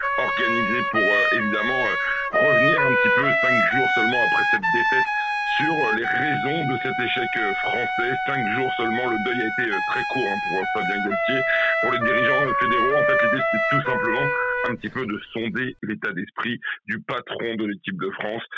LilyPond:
\new Staff \with { instrumentName = "trumpet" } { \time 4/4 \tempo 4 = 130 cis''2 dis''4 cis''4~ | cis''4 dis''4 b'4 e''4 | fis''4 gis''4 a''4 gis''4~ | gis''4 fis''2.~ |
fis''1~ | fis''4 gis''2 fis''4 | e''2 d''4 cis''4 | d''4 e''4 b'2 | }